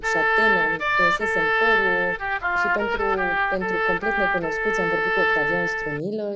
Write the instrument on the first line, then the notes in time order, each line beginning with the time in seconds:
oboe
0.02 A4
0.79 D5
1.19 A4
2.19 G4
2.41 F4
2.78 A#4
2.98 A4
3.16 G4
3.60 A4
4.01 G4
4.41 A4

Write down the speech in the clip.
șatenă, îmi tunsesem părul, și pentru, pentru complet necunoscuți am vorbit cu Octavian Strunilă